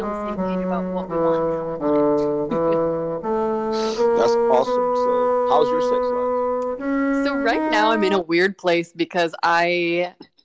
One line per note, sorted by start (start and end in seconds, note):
0.00 0.36 G#3
0.36 1.07 F#3
1.07 1.78 E3
1.78 2.48 D3
2.48 3.19 E3
3.22 3.93 A3
3.96 4.63 A#3
4.63 6.77 B3
6.78 7.49 C#4
7.50 8.21 D#4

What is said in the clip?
on the same page about what we want and how we want it. That's awesome. So, how's your sex life? So right now I'm in a weird place because I